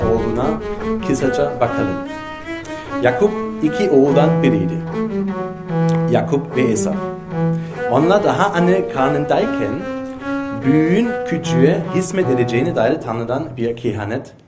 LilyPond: \new Staff \with { instrumentName = "double bass" } { \time 4/4 \tempo 4 = 147 fis8 gis8 a8 gis8 a8 fis8 b4 | cis'4 dis'4 e'8 dis'8 cis'8 b8 | a4 b4 e2 | a8 g8 fis4 e2 |
a8 g8 fis4 e4 b8 ais8 | gis4 ais4 b4 cis'4 | c'4 cis'4 ais4 b4 | e4 fis4 b,2 | }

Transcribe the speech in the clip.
olduğuna kısaca bakalım. Yakup iki oğuldan biriydi. Yakup ve Esaf. Onlar daha anne karnındayken büyüğün küçüğe hizmet edeceğine dair Tanrı'dan bir kehanet